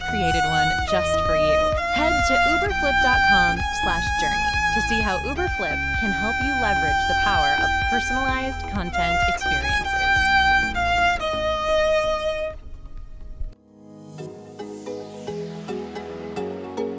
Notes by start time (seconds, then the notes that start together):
0.00 F#5
0.87 D#5
1.77 F5
2.69 G5
3.56 G#5
5.36 G5
8.92 F5
9.40 G5
9.62 G#5
9.84 G5
10.74 F5
11.19 D#5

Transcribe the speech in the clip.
created one just for you. Head to uberflip.com/journey to see how Uberflip can help you leverage the power of personalized content experiences.